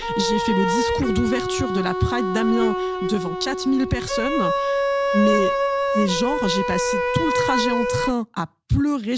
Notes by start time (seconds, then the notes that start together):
0.00 A#4
1.02 F#4
4.07 C#5
6.07 B4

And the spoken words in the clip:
J'ai fait le discours d'ouverture de la Pride d'Amiens devant 4000 personnes. Mais, mais genre, j'ai passé tout le trajet en train à pleurer.